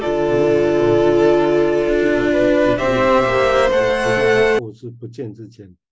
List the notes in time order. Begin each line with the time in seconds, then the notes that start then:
0.00 D3 F4 A4 D5
1.87 D4
2.32 B4
2.76 C4 G4 C5 E5
3.24 A#3
3.70 A3 A4 F#5